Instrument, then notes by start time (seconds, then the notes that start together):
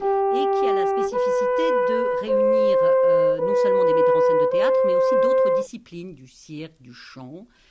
horn
0.00 G4
1.12 B4
2.26 C5
3.38 B4
4.50 C5